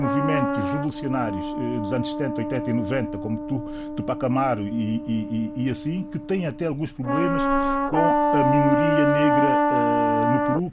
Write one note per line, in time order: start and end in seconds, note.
0.00 0.87 C#4
0.87 7.03 D4
7.03 7.92 C#4
7.94 10.59 D4